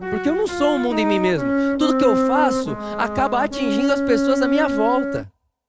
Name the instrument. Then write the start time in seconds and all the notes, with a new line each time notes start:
bassoon
0.00 F#4
0.47 F4
0.89 D#4
1.36 C#4
1.78 C4
2.64 G#3
3.49 C#4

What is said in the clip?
Porque eu não sou um mundo em mim mesmo. Tudo que eu faço acaba atingindo as pessoas à minha volta.